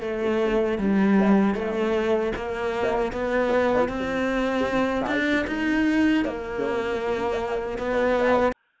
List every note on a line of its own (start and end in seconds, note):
0.00 0.78 A3
0.78 1.54 G3
1.54 2.32 A3
2.36 3.12 A#3
3.12 3.88 B3
3.88 5.05 C4
5.06 5.45 D4
5.47 6.25 D#4
6.25 7.78 A#3
7.78 8.53 B3